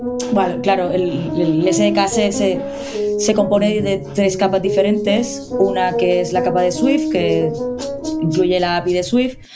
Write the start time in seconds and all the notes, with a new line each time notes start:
0.00 B3
0.85 C#4
1.27 D#4
1.63 E4
2.11 A#3
2.33 C4
2.53 C#4
2.92 G#3
3.37 C#4
3.55 F3
3.79 C#3
4.20 F#3
4.63 G#3
5.05 C#4
5.50 B3
5.90 A#3
6.34 B3
6.74 D#4
7.18 G#3
7.40 A#3
7.57 B3
7.79 C#4
8.03 D#4